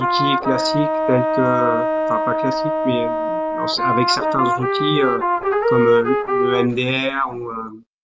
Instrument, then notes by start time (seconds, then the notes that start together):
trombone
0.00 F4
0.43 D#4
3.77 F4
4.20 D#4
4.38 F4
4.61 G4
5.20 F4
5.42 G4
5.52 G#4
5.62 A#4
6.04 G#4
6.27 G4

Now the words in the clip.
outils classiques tels que, enfin pas classiques, mais avec certains outils comme le MDR ou